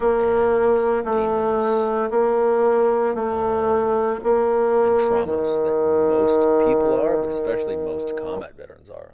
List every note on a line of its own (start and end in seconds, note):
0.00 1.03 A#3
1.04 2.10 A3
2.10 3.14 A#3
3.14 4.20 A3
4.23 5.25 A#3
5.25 8.41 D#3